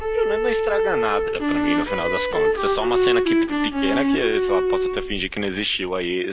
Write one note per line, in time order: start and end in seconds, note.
0.00 1.40 A4
1.40 1.86 D4
1.86 2.32 B4
2.32 2.55 A4
2.56 2.79 G4
2.80 3.25 F#4
3.25 3.48 E4
3.48 3.72 D4
3.72 4.18 C#4
4.18 5.11 F#4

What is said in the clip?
Não, estraga nada pra mim no final das contas. É só uma cena pequena que, sei lá, posso até fingir que não existiu aí.